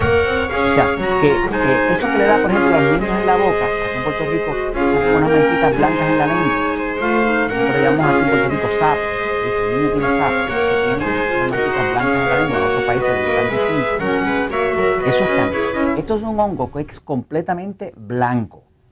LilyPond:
<<
  \new Staff \with { instrumentName = "trumpet" } { \time 4/4 \tempo 4 = 120 fis''4 f''4 ais''4 gis''4 | fis''4 f''4 dis''2~ | dis''4. f''4 g''4 gis''8~ | gis''2 f''4 fis''4 |
f''4 dis''2. | f''4 fis''4 gis''4 fis''4 | f''4 fis''4 dis''4 e''4 | fis''4 e''4 dis''4 cis''8 dis''16 e''16 | }
  \new Staff \with { instrumentName = "viola" } { \time 4/4 cis''2. c''4 | ais'4 gis'8 ais'8 c''2~ | c''4. gis'4 ais'4 c''8~ | c''8 cis''4 c''4. ais'4 |
gis'8 ais'8 c''2. | cis''2 c''4 ais'8 c''8 | cis''2 b'2 | ais'8 b'8 cis''8 ais'8 b'2 | }
  \new Staff \with { instrumentName = "clarinet" } { \time 4/4 ais'4 gis'4 fis'8 f'8 dis'4 | cis'8 dis'8 f'8 g'8 gis'2~ | gis'4 fis'8 f'8 dis'8 cis'4 dis'8~ | dis'2 f'8 dis'8 cis'8 dis'8 |
f'8 fis'8 gis'2.~ | gis'4 ais'4 dis'8 f'8 fis'4 | gis'4 fis'2 gis'4 | cis'4 fis'2 gis'8 e'8 | }
  \new Staff \with { instrumentName = "double bass" } { \time 4/4 ais8 c'8 cis'4 fis4 gis4 | ais8 c'8 cis'4 gis2~ | gis4. cis'8 c'8 ais4 gis8~ | gis2 a4 ais8 c'8 |
cis'4 gis2. | cis'8 c'8 ais4 gis4 dis'4 | cis'8 b8 ais4 b8 ais8 gis4 | fis8 gis8 ais8 fis8 b8 cis'8 e'8 cis'8 | }
>>